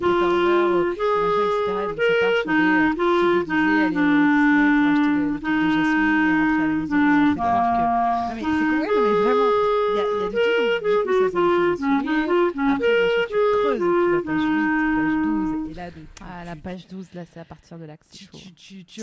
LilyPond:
\new Staff \with { instrumentName = "clarinet" } { \time 4/4 \tempo 4 = 122 f'2 gis'2 | ais'4 dis'4 f'4 dis'4 | d'2. dis'4~ | dis'2 d'4 ais4~ |
ais4 dis'4 gis'2~ | gis'4 ais'4 gis'8 fis'8 f'4 | cis'8 dis'8 f'8 cis'8 ais'4 gis'4 | f'4 dis'2. | }